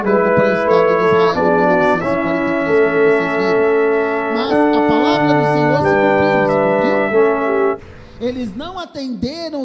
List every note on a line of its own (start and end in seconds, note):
0.00 0.65 G#3
0.00 1.34 E4
0.00 1.01 B4
0.00 0.68 B4
0.65 1.31 A3
0.65 1.34 C#5
1.01 1.34 A4
1.34 2.00 B3
1.34 1.99 D4
1.34 1.65 G#4
1.34 2.00 D5
1.65 1.98 F#4
2.00 4.49 C#4
2.00 2.66 C#4
2.00 2.66 E4
2.00 4.48 E5
2.66 4.48 A3
2.66 5.79 A4
4.48 5.13 D4
4.48 7.12 D4
4.48 5.81 F#5
5.13 5.79 D3
5.79 7.10 G3
5.79 7.11 B4
5.79 6.48 G5
6.48 7.80 E5
7.10 7.76 A3
7.10 7.78 C#4
7.10 7.44 A4
7.44 7.77 G4